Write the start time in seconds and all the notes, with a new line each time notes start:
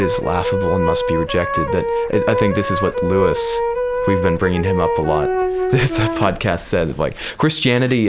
0.00 B4
0.21 A#4
0.42 B4
1.27 C#5
1.67 A#4
2.11 B4
2.50 C#5
2.92 B4
3.34 A#4
3.74 B4
4.40 A#4
4.52 G#4
4.63 A#4
5.03 F#4
5.88 E4